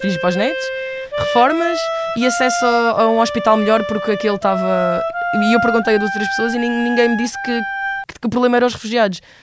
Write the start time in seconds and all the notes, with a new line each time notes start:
0.00 C5
1.11 D5
1.45 E5
2.19 F5
2.94 D5
4.41 E5
5.12 F5
5.82 G5
6.55 G#5
7.32 G5